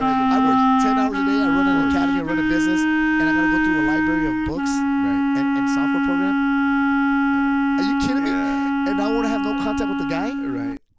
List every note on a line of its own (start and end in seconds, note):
0.00 1.11 C4
1.11 2.24 C#4
2.24 4.51 D#4
4.54 10.77 C#4